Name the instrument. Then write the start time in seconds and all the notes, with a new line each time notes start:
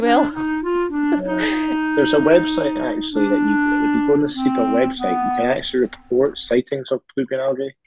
clarinet
0.00 D4
0.31 D#4
0.62 F4
0.89 D4
1.25 D#4
3.10 D4
4.33 C4
4.95 B3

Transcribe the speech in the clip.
well. yeah. There's a website actually that you if you go on the SEPA website, you can actually report sightings of blue green algae.